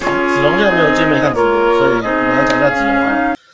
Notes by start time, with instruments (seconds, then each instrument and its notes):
0.00 bassoon C#4, clarinet F4, oboe G#4, flute C#5
0.67 bassoon C4, clarinet D#4, flute D#5
1.34 bassoon A#3, clarinet F4, oboe A#4, flute C#5
2.01 bassoon C4, clarinet D#4, oboe G#4, flute D#5
2.68 bassoon C#4, clarinet C#4, flute F5
3.05 clarinet D#4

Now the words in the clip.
子龙现在没有今天没看直播，所以我们来讲一下子龙好了。